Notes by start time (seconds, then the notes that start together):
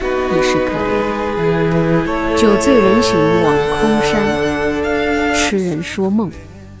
0.00 B3 D#4 F#4 B4
0.69 G#3 G#4
1.37 E3 E4
2.05 A3 A4 C#5
2.78 A2
3.44 D3 D4 F#5
4.83 D4 F5